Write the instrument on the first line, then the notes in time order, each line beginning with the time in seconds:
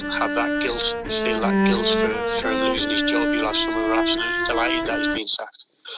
cello
0.00 D4
0.70 A#3
1.07 A3
1.42 G3
1.76 A3
2.10 A#3
2.42 C4
2.79 D4
3.49 E4
4.17 F4
4.51 E4
4.89 D4